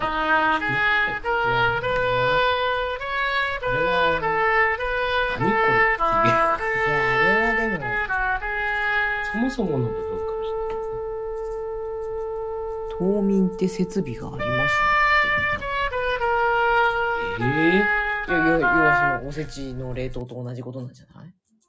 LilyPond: \new Staff \with { instrumentName = "oboe" } { \time 4/4 \tempo 4 = 100 dis'4 gis'4 ais'4 b'4~ | b'4 cis''4 b'4 a'4 | b'4 a'4 e'4 a'4~ | a'4 gis'8 fis'8 gis'2 |
a'1~ | a'1 | d''2 cis''8 b'8 ais'4~ | ais'4 gis'4. fis'8 f'4 | }